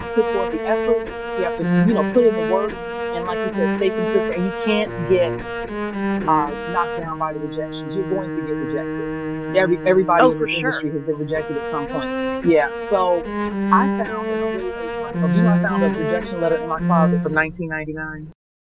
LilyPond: \new Staff \with { instrumentName = "cello" } { \time 4/4 \tempo 4 = 111 ais4 a4 ais4 f8 g8 | a4 ais4 a8 g8 a4 | ais4 ais,4 ais8 gis8 g8 dis8 | ais4 dis2.~ |
dis1~ | dis4 ais4 c'4 ais4~ | ais8 gis8 g4 a4 ais4 | f4 g8 a8 ais4 f4 | }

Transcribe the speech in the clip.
put forth the effort. You have to, you know, put in the work. And like you said, stay consistent and you can't get, uh, knocked down by the rejections. You're going to get rejected. Every, everybody oh, in this sure. industry has been rejected at some point. Yeah. So I found, and I'm really aging myself. Do you know I found a rejection letter in my closet from 1999?